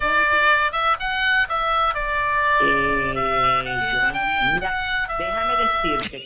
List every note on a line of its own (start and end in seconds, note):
0.00 0.72 D5
0.72 0.96 E5
0.99 1.48 F#5
1.48 1.94 E5
1.94 3.15 D5
3.15 3.63 E5
3.65 4.13 F#5
4.13 4.60 G5
4.60 5.08 F#5
5.08 6.04 E5